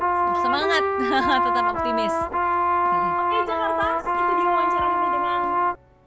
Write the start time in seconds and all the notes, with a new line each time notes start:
0.00 F4
0.61 G4
1.18 F4
1.74 E4
2.32 F4
3.46 E4
4.05 F4